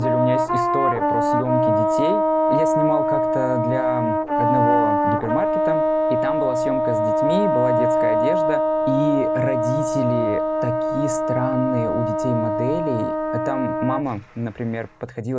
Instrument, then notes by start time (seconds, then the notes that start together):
trombone
0.00 D#4
0.48 F4
0.98 D4
1.45 D#4
4.27 D4
5.24 D#4